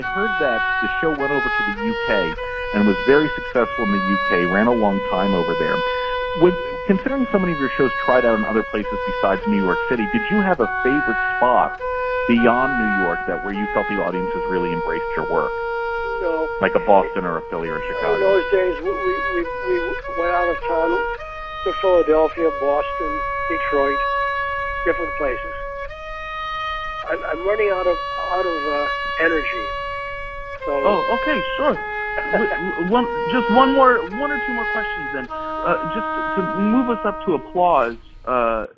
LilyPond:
\new Staff \with { instrumentName = "oboe" } { \time 4/4 \tempo 4 = 51 fis'4 gis'8 ais'8 b'4 cis''4 | b'2 cis''4. b'8 | ais'8 gis'8 fis'4 b'8 fis'4 gis'8 | ais'2. b'4 |
cis''8 b'8 cis''8 ais'8 dis''4 cis''4~ | cis''2 dis''4 cis''4~ | cis''2 c''4 gis'4 | ais'4 gis'4 dis'2 | }